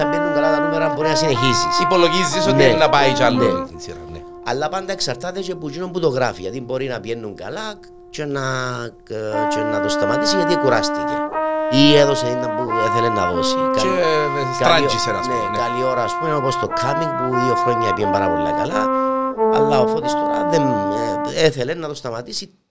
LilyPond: \new Staff \with { instrumentName = "trombone" } { \time 4/4 \tempo 4 = 90 d'4. dis'8 f'4. dis'8~ | dis'8 d'8 c'8 f'2~ f'8~ | f'1~ | f'2 d'2~ |
d'4 dis'2 f'4 | c'4 f'2.~ | f'4 e'4 f'4 d'4 | c'4 a4 d'2 | }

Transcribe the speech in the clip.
αν μπαίνουν καλά τα νούμερα μπορεί να συνεχίσεις. Υπολογίζεις ότι Ναι. είναι να πάει κι άλλο Ναι. η σειρά. Ναι. Αλλά πάντα εξαρτάται και από εκείνον που το γράφει. Γιατί μπορεί να πιένουν καλά και να, και να το σταματήσει γιατί κουράστηκε. Ή έδωσε ένα που έθελε να δώσει. Και ε, στράγγισε, ας ναι, πούμε, ναι. καλή ώρα, ας πούμε, όπως το Coming που δύο χρόνια πήγαινε πάρα πολύ καλά. Αλλά ο Φώτης τώρα δεν ε, έθελε να το σταματήσει